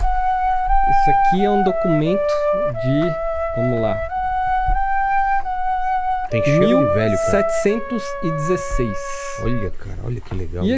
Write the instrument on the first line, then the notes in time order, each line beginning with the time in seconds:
flute
0.00 F#5
0.68 G5
1.37 F#5
1.67 E5
2.04 D5
2.73 E5
4.08 F#5
4.74 G5
5.42 F#5
6.30 D5
6.98 E5
7.67 C#5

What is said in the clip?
Isso aqui é um documento de, vamos lá, Tem cheiro de velho, cara. 1716. Olha, cara, olha que legal. E isso.